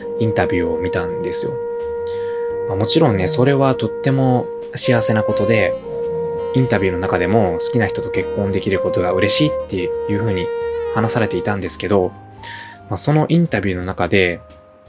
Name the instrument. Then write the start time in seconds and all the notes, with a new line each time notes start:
horn
0.00 A#4
4.82 C5
5.82 A#4
8.71 C5
9.69 A#4